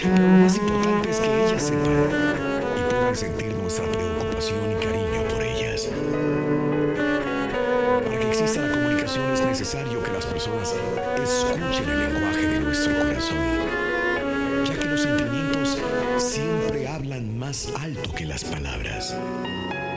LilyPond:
\new Staff \with { instrumentName = "cello" } { \time 4/4 \tempo 4 = 114 fis4 gis4 a4 d4 | d'8 cis'8 b4 a2~ | a2.~ a16 d8.~ | d4~ d16 d'8 cis'8 b4 a8.~ |
a16 d'4 c'4 ais4.~ ais16~ | ais4 b4 c'8 d'8 dis'4 | d'4 e'4 f'4 cis'4 | d'4 cis'4 b4 a4 | }